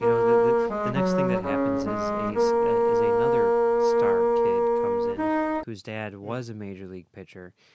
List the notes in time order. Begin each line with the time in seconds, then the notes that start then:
0.00 A#3
0.69 G#3
0.94 F#3
1.42 C#3
1.85 G#3
2.34 A#3
5.16 D#4